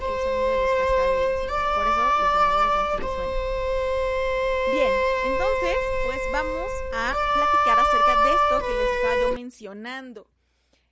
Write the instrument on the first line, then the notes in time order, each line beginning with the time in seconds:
viola
0.00 C5
1.48 D5
3.02 C5
7.12 D5
8.60 B4